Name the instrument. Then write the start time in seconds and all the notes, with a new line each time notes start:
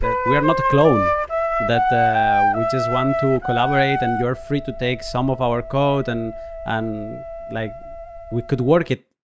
flute
0.02 B4
0.43 C5
0.84 D5
1.29 E5
1.71 F#5
2.13 G5
2.53 E5
3.41 F#5
4.26 E5